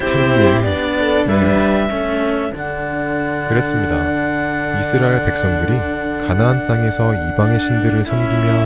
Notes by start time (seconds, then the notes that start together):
0.00 C4 E4 G4 C5
0.62 B3 D4 D5
0.98 A4
1.26 G3 B4 E5
1.89 A3 C#4 A4
2.51 D3 D4 F#5
7.42 D4
8.04 C#4 E4 E5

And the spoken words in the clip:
텐데. 에휴. 그랬습니다. 이스라엘 백성들이 가나안 땅에서 이방의 신들을 섬기며